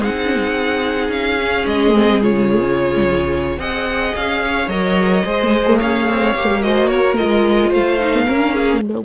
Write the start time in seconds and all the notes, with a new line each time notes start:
0.00 C4 D#4 G#4 F#5
1.08 C#4 F5
1.39 C#4
1.66 G#3 D#5
1.94 C4
2.21 C#3 F4 C#5
3.57 C4 G#4 D#5 F#5
4.15 C#4 F5
4.44 C#5
4.68 F#3 A#4 D#5
5.24 G#3 G#4 C5
5.78 C#4 C#5 F5
6.09 C4
6.35 A#3 G4
6.61 F#4 C5 D#5
6.87 A#4 C#5
7.17 G#3 F4 D#5
7.68 A3 C5 F5
7.99 D#4
8.26 A#3 C#4 A#4
8.53 G#4